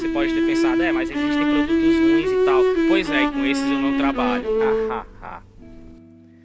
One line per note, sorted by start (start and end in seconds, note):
0.00 1.10 E4
1.13 1.67 D4
1.67 2.22 E4
2.22 2.74 F#4
2.74 3.02 E4
3.06 3.32 D4
3.32 4.14 C#4
4.14 4.42 B3
4.43 4.98 A3